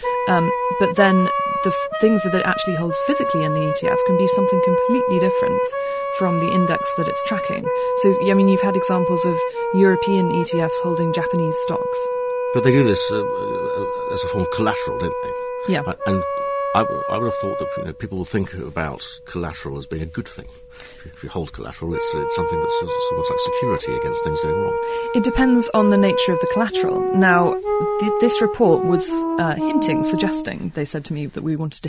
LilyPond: \new Staff \with { instrumentName = "saxophone" } { \time 4/4 \tempo 4 = 63 b'4 cis''4 dis''4 cis''4 | b'2 cis''2 | b'2 ais'4 b'4~ | b'1~ |
b'8. cis''2 b'4~ b'16~ | b'2. ais'4 | b'4 ais'2 b'4 | fis'4 gis'4 fis'8 e'8 dis'4 | }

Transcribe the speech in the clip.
Um, but then the f- things that it actually holds physically in the ETF can be something completely different from the index that it's tracking. So, I mean, you've had examples of European ETFs holding Japanese stocks but they do this uh, uh, as a form of collateral, don't they? Yeah. And I, w- I would have thought that you know, people would think about collateral as being a good thing. If you, if you hold collateral, it's it's something that's almost like security against things going wrong. It depends on the nature of the collateral. Now, th- this report was uh, hinting, suggesting, they said to me that we wanted to